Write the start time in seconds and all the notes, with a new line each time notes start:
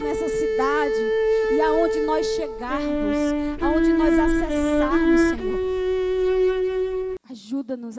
0.00 A4
2.68 D4
3.60 E4
4.48 D4
4.91 E4
5.39 F#4